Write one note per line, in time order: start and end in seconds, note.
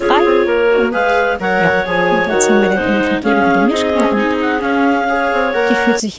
0.00 0.22 C#4
0.00 0.67 F4
0.00 0.46 G#4
0.00 0.91 C#5
0.25 0.46 C4
0.46 0.92 A#3
0.46 0.91 A#4
0.70 0.92 F#4
0.91 1.39 G#3
0.91 1.38 G#4
0.91 1.37 B4
0.91 1.39 F5
1.39 1.85 F#3
1.39 1.84 A#4
1.39 2.73 C#5
1.39 1.86 F#5
1.84 2.29 F3
1.84 2.29 G#4
1.84 2.29 G#5
2.29 2.75 D#3
2.29 2.75 F#4
2.29 3.21 F#5
2.73 3.21 G#3
2.73 3.22 D#4
2.73 3.20 C5
3.21 3.67 C#4
3.21 3.68 C#4
3.21 5.08 G#4
3.21 3.69 F5
3.69 4.62 C4
3.69 3.92 D#4
3.69 4.12 D#5
3.92 4.15 C#4
4.12 4.59 D#4
4.12 4.35 G#5
4.41 4.61 F#5
4.59 5.05 C#4
4.59 5.31 C#4
4.59 5.52 F5
5.08 5.53 G#4
5.08 6.00 C#5
5.32 5.54 C4
5.52 6.00 A#3
5.52 6.00 A#4
5.52 5.98 F#5